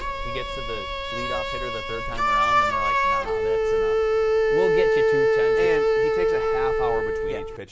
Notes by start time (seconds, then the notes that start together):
0.00 C#5
2.17 D5
2.70 C#5
3.25 A4